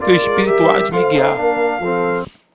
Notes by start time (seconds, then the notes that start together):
0.00 A#3 F4 A#4 D5
0.22 G#3
0.45 G3 G4 E5
0.92 A3 F4 C5 F5
1.16 D#4
1.35 A#3 D4 A#4
1.79 F3 C4 A4